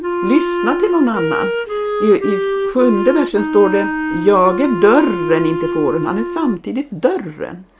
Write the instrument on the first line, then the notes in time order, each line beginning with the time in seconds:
clarinet
0.00 F4
1.13 A#4
1.66 G#4
2.19 G4
2.76 F4
3.31 D#4
4.41 F4